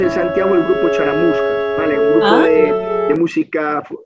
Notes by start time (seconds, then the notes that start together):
0.00 C#4 E4 C#5 E5
0.33 F#4
0.64 G#4
1.90 A3 A4
2.55 F#3 A4
2.85 G#4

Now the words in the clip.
en Santiago el grupo Charamuscas, ¿vale? Un grupo ah. de, música